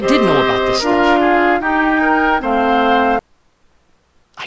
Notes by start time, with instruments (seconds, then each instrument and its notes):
0.00 bassoon C4, clarinet G4, oboe C5, flute D#5
0.79 bassoon D4, clarinet F4, oboe A#4, flute F5
1.19 oboe G#4
1.60 bassoon D#4, clarinet D#4, oboe G4, flute G5
2.01 oboe A#4
2.39 bassoon A3, clarinet C4, oboe C5, flute F5